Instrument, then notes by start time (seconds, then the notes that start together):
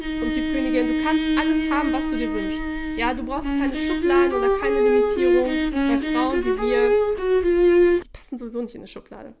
viola
0.00 D#4
3.42 C#4
3.74 D#4
4.02 F4
4.30 G4
4.59 G#4
5.16 F4
5.45 D#4
5.72 C#4
6.02 D#4
6.31 F4
6.42 F#4
6.57 G#4
7.18 F#4
7.42 F4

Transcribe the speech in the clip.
vom Typ Königin. Du kannst alles haben, was du dir wünschst. Ja, du brauchst keine Schubladen oder keine Limitierung, weil Frauen wie wir, die passen sowieso nicht in eine Schublade.